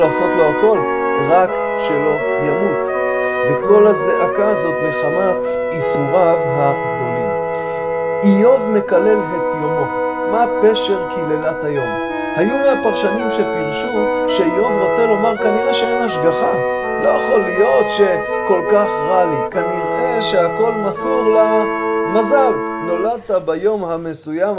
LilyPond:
<<
  \new Staff \with { instrumentName = "trumpet" } { \time 4/4 \tempo 4 = 83 b'4 cis''4 e''2 | dis''4 cis''4 dis''4. e''8~ | e''1~ | e''16 fis''2.~ fis''8.~ |
fis''16 gis''2 fis''4. e''16~ | e''4~ e''16 fis''4 dis''4.~ dis''16~ | dis''2. e''4~ | e''4 cis''2. | }
  \new Staff \with { instrumentName = "horn" } { \time 4/4 fis'2 b'4 cis''4~ | cis''8 b'8 ais'8 cis''4 b'4.~ | b'1~ | b'1~ |
b'4~ b'16 cis''2 b'8.~ | b'4~ b'16 cis''4 b'4.~ b'16~ | b'1~ | b'4 a'2. | }
  \new Staff \with { instrumentName = "saxophone" } { \time 4/4 dis'4 cis'4 gis'4 fis'4~ | fis'1 | gis'1~ | gis'16 dis'2.~ dis'8.~ |
dis'16 e'2. dis'8.~ | dis'16 gis'4 fis'2~ fis'8.~ | fis'16 gis'4 a'8 gis'16 a'4 gis'4~ | gis'4 e'2. | }
  \new Staff \with { instrumentName = "bassoon" } { \time 4/4 b4 ais4 gis4 ais4 | b4 fis8 ais8 b4 b,4 | e1~ | e16 b2.~ b8.~ |
b16 e'8 dis'8 cis'8 b8 a4 b8.~ | b16 e4 ais4 b4 a8.~ | a16 gis4 b4.~ b16 e4~ | e4 a2. | }
>>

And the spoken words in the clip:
לעשות לו הכל, רק שלא ימות. וכל הזעקה הזאת מחמת איסוריו הגדולים. איוב מקלל את יומו. מה פשר קללת היום? היו מהפרשנים שפירשו שאיוב רוצה לומר כנראה שאין השגחה. לא יכול להיות שכל כך רע לי, כנראה שהכל מסור למזל. נולדת ביום המסוים